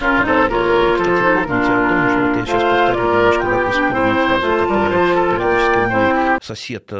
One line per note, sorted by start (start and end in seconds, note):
0.00 0.24 C#4
0.00 0.21 C#4
0.00 0.25 F4
0.00 0.25 A#4
0.21 0.49 C4
0.21 0.46 D#4
0.21 0.49 A4
0.21 0.50 C5
0.49 0.98 A#3
0.49 1.20 F4
0.49 0.98 A#4
0.49 0.98 C#5
0.98 1.47 F3
0.98 1.47 A4
0.98 1.43 C5
1.20 1.45 D#4
1.43 2.45 A#2
1.43 2.46 D4
1.43 2.46 F4
1.43 2.41 A#4
2.45 2.95 A3
2.45 3.69 F4
2.45 2.95 C5
2.45 2.93 F5
2.93 3.43 A#3
2.93 3.44 A#4
2.93 3.39 D5
3.39 3.91 B3
3.39 4.38 G5
3.45 3.94 G4
3.72 3.92 D4
3.91 4.41 C4
3.91 4.40 E4
3.91 4.67 C5
4.40 4.66 A3
4.40 5.88 F4
4.40 5.39 A5
4.68 4.90 G3
4.68 4.90 A#4
4.90 5.39 F3
4.90 5.14 C5
5.14 5.38 A4
5.38 5.90 A#3
5.38 5.88 D5
5.38 6.37 G5
5.89 6.38 C4
5.89 6.38 E4
5.89 6.14 C5
6.15 6.38 G4